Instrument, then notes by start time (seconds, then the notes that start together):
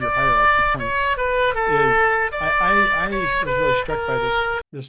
oboe
0.00 D5
0.79 C#5
1.17 B4
1.54 A4
2.31 D5
3.11 C#5
3.45 B4
3.88 A#4